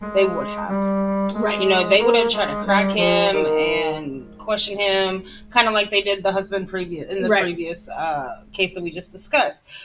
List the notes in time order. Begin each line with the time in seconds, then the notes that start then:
0.01 G#3
0.68 G3
1.33 G#3
1.98 A#3
2.32 G#3
2.65 G3
2.96 F3
3.31 D#3
3.97 G#3